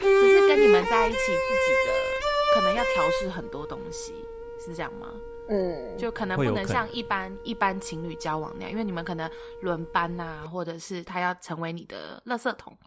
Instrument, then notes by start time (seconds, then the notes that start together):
violin
0.02 G4
0.54 G#4
0.83 A#4
1.12 C5
2.21 D5
2.77 C5
3.31 A#4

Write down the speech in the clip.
只是跟你们在一起，自己的可能要调试很多东西，是这样吗？嗯，就可能不能像一般一般情侣交往那样，因为你们可能轮班呐、或者是他要成为你的垃圾桶，